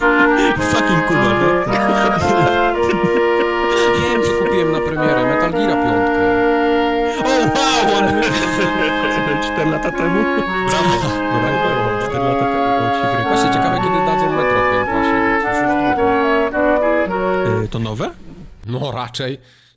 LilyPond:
<<
  \new Staff \with { instrumentName = "flute" } { \time 4/4 \tempo 4 = 109 ais'4 c''4 d''4 dis''4 | f''4 d''2.~ | d''4 dis''4 f''2~ | f''4 g''2 gis''4~ |
gis''2. ais''4 | gis''2 f''2 | fis''4 a''4 gis''2 | fis''4. e''8 d''4 cis''4 | }
  \new Staff \with { instrumentName = "oboe" } { \time 4/4 f'8 g'8 gis'2 ais'4 | c''4 ais'2.~ | ais'4 fis'8 gis'8 ais'2~ | ais'2. c''4~ |
c''2 cis''2 | c''2 cis''2~ | cis''2 d''4 a'4~ | a'8 b'8 cis''4 fis'8 gis'8 ais'4 | }
  \new Staff \with { instrumentName = "clarinet" } { \time 4/4 d'4 dis'4 f'4 ais4 | f'1~ | f'4 dis'4 d'2~ | d'4 dis'2.~ |
dis'2 f'4 fis'8 f'8 | dis'4 gis'2. | cis'4 fis'2 e'4 | d'4 cis'4 d'8 e'8 fis'4 | }
  \new Staff \with { instrumentName = "bassoon" } { \time 4/4 ais4 gis4 g8 f8 g4 | a4 ais2.~ | ais4 b4 ais2~ | ais4 dis'4 dis4 gis4~ |
gis2 cis'4 fis4 | gis2 cis'2 | a8 gis8 fis4 b4 cis'4 | d'4 ais4 b4 fis4 | }
>>